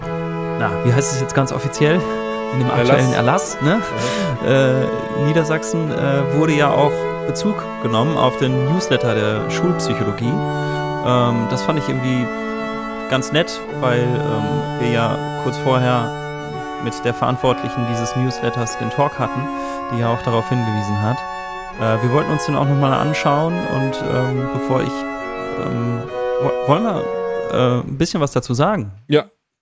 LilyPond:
<<
  \new Staff \with { instrumentName = "violin" } { \time 4/4 \tempo 4 = 69 b'2 cis''4 d''4 | e''8 d''8 cis''4.~ cis''16 b'4~ b'16~ | b'8. cis''4 d''4 e''4 fis''16~ | fis''8. e''2. fis''16~ |
fis''1 | gis''2. a''4~ | a''4 gis''4 fis''4 gis''8 fis''8 | e''2 dis''4 cis''4 | }
  \new Staff \with { instrumentName = "violin" } { \time 4/4 gis'2 a'2 | b'4 a'4.~ a'16 gis'4~ gis'16~ | gis'8. a'2 g'4 fis'16~ | fis'8. b'4 a'2~ a'16~ |
a'1 | d''4 cis''2.~ | cis''4 b'4 cis''4 gis'4~ | gis'4 fis'2. | }
  \new Staff \with { instrumentName = "trombone" } { \time 4/4 e'2. fis'4 | e'1~ | e'4.~ e'16 a8 b8 cis'4 d'16~ | d'4.~ d'16 cis'2 d'16~ |
d'2. fis'4~ | fis'2 f'4 fis'4~ | fis'4 f'4 fis'8 e'8 dis'4 | cis'2 b4 ais4 | }
  \new Staff \with { instrumentName = "double bass" } { \time 4/4 e2 a4 gis8 fis8 | gis4 a4.~ a16 e4~ e16~ | e8. a4 fis4 e4 d16~ | d8. g4 a2 d16~ |
d2. d'4 | cis'8 b8 ais8 b8 cis'4 fis4~ | fis4 gis4 ais4 c'4 | cis'4 ais4 b4 fis4 | }
>>